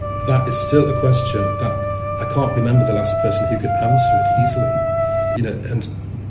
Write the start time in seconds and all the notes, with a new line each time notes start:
0.00 D5
2.69 E5
3.61 F5
4.50 E5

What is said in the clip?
that is still a question that I can't remember the last person who could answer it easily. You know, and